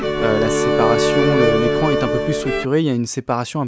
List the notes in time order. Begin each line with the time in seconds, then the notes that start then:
0.00 D3 A3 F#4 D5
2.41 G4 E5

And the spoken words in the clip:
euh, la séparation, l'écran est un peu plus structuré, il y a une séparation un